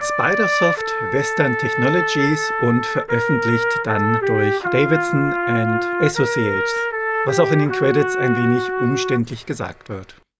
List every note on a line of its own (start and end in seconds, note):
0.00 0.77 D5
0.77 3.08 A4
3.08 3.85 A#4
3.87 4.22 A4
4.22 4.60 G4
4.63 6.15 F4
6.15 6.92 A#4
6.92 7.27 A4
7.27 7.66 G4
7.69 9.23 F#4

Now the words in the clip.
Spidersoft Western Technologies und veröffentlicht dann durch Davidson and Associates, was auch in den Credits ein wenig umständlich gesagt wird.